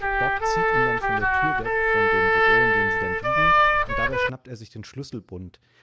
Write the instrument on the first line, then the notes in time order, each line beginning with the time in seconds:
oboe
0.00 G4
0.40 A4
1.01 G4
1.20 F#4
1.64 A4
3.23 D5
3.88 C#5
4.12 B4